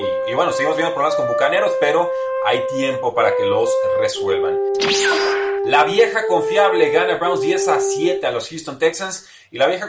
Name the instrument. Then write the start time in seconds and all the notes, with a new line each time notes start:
horn
0.00 C5
1.06 D5
1.55 C5
3.13 B4
3.62 C5
4.15 G4
6.18 A4
7.23 G4